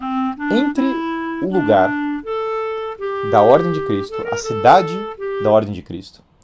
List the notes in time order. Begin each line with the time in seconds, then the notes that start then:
0.00 C4
0.36 D4
0.73 E4
1.49 D4
2.23 A4
2.98 G4
4.09 A4
4.24 A#4
4.42 A4
5.17 G4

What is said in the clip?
Entre o lugar da Ordem de Cristo, a cidade da Ordem de Cristo,